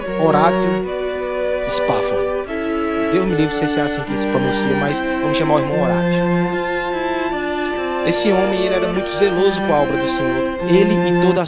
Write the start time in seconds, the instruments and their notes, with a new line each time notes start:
0.00 viola F#4, violin A#4 C#5
0.07 cello F#3
0.83 cello B3, violin B4 D5
1.66 viola G4
2.44 cello C#4, viola E4, violin A4 E5
3.27 viola D4, cello D4, violin F#5
4.06 cello G3, violin A#4 G5
4.87 cello C4, viola E4, violin C5
5.70 cello F3, viola F4, violin A5
6.52 cello F4
6.92 cello E4
7.30 cello D4, violin D5
7.76 cello C4
8.14 cello A#3
8.54 cello A3
8.94 cello A#3, violin G5
9.36 cello G3
9.76 cello C4, viola E4, violin C5
10.59 cello F3, viola F4, violin A5